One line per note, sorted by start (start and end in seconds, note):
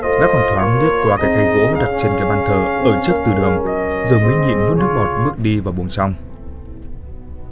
0.00 0.59 A3
0.00 1.17 F4
0.00 0.58 C5
0.00 0.58 D#5
0.58 1.17 A#3
0.58 1.17 A#4
0.58 1.16 C#5
1.16 1.76 C4
1.16 1.90 D#4
1.16 3.04 G#4
1.16 1.74 D#5
1.75 2.77 C#4
1.75 3.62 F5
1.90 4.20 C#4
2.79 3.07 C4
3.07 3.35 A#3
3.07 4.20 A#4
3.35 3.62 G#3
3.62 4.19 F#3
3.62 4.76 D#5
4.19 4.77 G#3
4.19 4.77 C4
4.19 5.35 G#4
4.76 5.35 C#3
4.76 5.37 F4
4.76 5.34 C#5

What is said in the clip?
Gã còn thoáng liếc qua cái khay gỗ đặt trên cái bàn thờ ở trước từ đường Rồi mới nhịn nuốt nước bọt bước đi vào buồng trong.